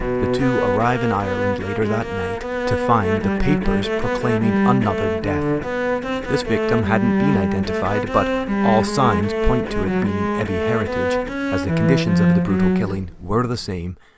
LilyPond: \new Staff \with { instrumentName = "cello" } { \time 4/4 \tempo 4 = 149 b,4 b4 ais4 b4 | ais8 gis8 ais4 b4. a8 | g8 fis8 g8 a8 b8 a8 g4 | a4 d4 b4 c'8 b8 |
a4 g2 a8 b8 | c'4 g4 gis4 a4 | gis8 fis8 gis4 a4 b4 | cis'4 e4 f4 fis4 | }